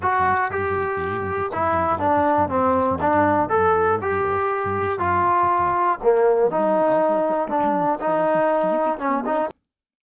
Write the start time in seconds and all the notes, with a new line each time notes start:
0.01 F#4
0.51 G4
1.52 E4
1.99 D4
2.49 C4
3.00 D4
3.49 A4
4.01 G4
4.98 F4
6.02 A#3
6.50 D#4
7.49 D4
8.00 D#4
8.99 C#4
9.25 D#4